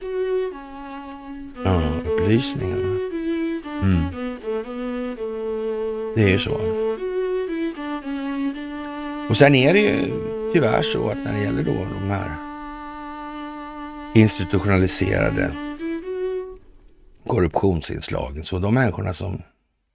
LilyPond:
\new Staff \with { instrumentName = "viola" } { \time 4/4 \tempo 4 = 116 fis'4 cis'2 b4 | a8 cis'8 fis'4 e'4 d'8 cis'8 | b8 a8 b4 a2 | b8 a4 fis'4 e'8 d'8 cis'8~ |
cis'8 d'2 cis'4 a8~ | a4. cis'4 d'4.~ | d'1~ | d'4 cis'4 d'8 e'8 fis'4 | }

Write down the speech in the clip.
ja, upplysningar. Mm. Det är ju så. Och sen är det ju tyvärr så att när det gäller då de här institutionaliserade korruptionsinslagen, så de människorna som